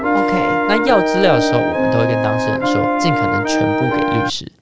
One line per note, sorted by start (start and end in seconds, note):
0.00 0.87 D4
0.00 0.86 F4
0.00 1.71 A#4
0.00 0.87 F5
0.86 2.58 D#4
0.86 1.30 D#4
0.86 1.72 G5
1.30 1.73 D4
1.72 2.60 C4
1.72 3.00 C5
1.72 2.58 G#5
2.60 3.44 D4
2.60 3.42 F4
2.60 3.45 F5
3.02 4.30 A#4
3.42 3.85 D#4
3.42 3.87 D#4
3.42 4.30 G5
3.89 4.30 D4
3.89 4.30 F4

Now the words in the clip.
OK。那要资料的时候，我们都会跟当事人说，尽可能全部给律师。